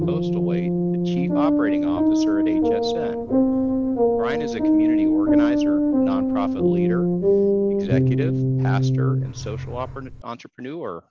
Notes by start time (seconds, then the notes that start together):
0.00 F3
1.29 D4
1.96 D#4
2.62 A#3
3.30 C4
3.96 A#3
4.59 D#4
5.26 D4
5.92 C4
6.59 F3
7.21 G3
7.90 C3